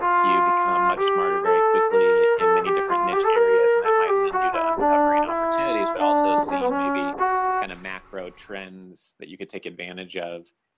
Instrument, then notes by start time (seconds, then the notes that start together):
trombone
0.00 F4
0.96 G4
1.44 A4
1.90 A#4
2.39 A4
2.65 G4
2.89 F4
3.11 G4
3.24 A4
3.35 A#4
3.84 A4
4.07 G4
4.32 F#4
4.53 E4
4.80 D4
5.26 E4
5.98 D4
6.49 C#4
6.60 B3
6.69 C#4
7.18 F#4